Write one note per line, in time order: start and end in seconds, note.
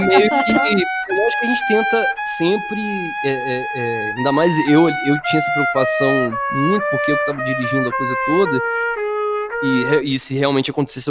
0.00 0.77 F5
0.77 1.04 F#5
1.09 1.60 G#5
1.60 2.14 G5
2.16 4.16 G#5
4.16 4.66 A#5
4.66 5.20 F#5
5.23 5.74 F5
5.74 6.28 D#5
6.31 6.78 C#5
6.78 7.32 D5
7.37 7.62 D#5
7.62 7.89 D5
7.91 8.44 C5
8.44 8.96 A#4
8.96 9.49 G#4
9.50 10.03 A#4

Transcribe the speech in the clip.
meio que. É lógico que a gente tenta sempre. É, é, é, ainda mais eu, eu tinha essa preocupação muito porque eu que estava dirigindo a coisa toda. E, e se realmente acontecesse